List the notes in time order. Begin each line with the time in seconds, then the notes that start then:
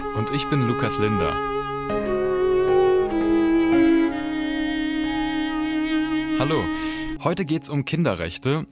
0.00 G#4
2.05 F#4
3.11 E4
4.11 D#4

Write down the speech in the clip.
Und ich bin Lukas Linder. Hallo, heute geht's um Kinderrechte.